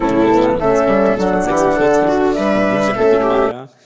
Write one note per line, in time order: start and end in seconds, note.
0.00 0.59 A2
0.00 0.28 C#4
0.00 0.58 E4
0.00 0.57 A4
0.31 0.60 B3
0.59 0.87 A3
0.59 1.18 C#4
0.59 1.47 A4
0.59 1.18 E5
0.87 1.16 G3
1.17 1.47 F#3
1.17 2.94 D4
1.17 2.33 F#5
1.47 1.79 E3
1.47 1.75 G4
1.75 2.37 D3
1.75 2.05 A4
2.07 2.36 F#4
2.33 2.96 G3
2.33 2.95 B4
2.33 3.51 E5
2.95 3.51 A3
2.95 3.51 C#4
2.95 3.21 A4
3.21 3.50 G4